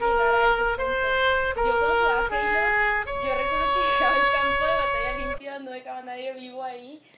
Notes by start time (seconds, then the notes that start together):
0.00 A#4
0.78 C5
1.55 A#4
2.30 G#4
3.05 C#5